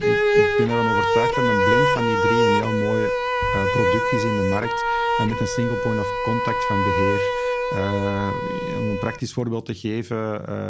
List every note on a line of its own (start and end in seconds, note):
0.01 0.67 G#4
0.69 1.32 A#4
1.32 1.96 B4
1.96 2.62 A#4
2.63 4.61 B4
4.62 5.28 A#4
5.30 9.20 B4